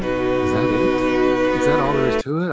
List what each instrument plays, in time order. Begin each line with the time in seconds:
0.00 cello B2, viola D#4, violin F#4 B4
1.48 cello B3
1.87 cello A3